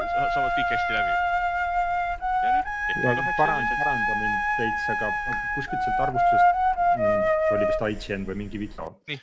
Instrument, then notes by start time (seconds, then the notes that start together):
flute
0.00 F5
2.19 F#5
2.64 G#5
5.67 F#5
6.13 F5
6.52 F#5
6.75 F5
6.96 D#5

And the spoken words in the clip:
saavad kõik hästi läbi. Ja nüüd. paranda, paranda mind veits, aga kuskilt sealt arvustusest oli vist IGN või mingi video.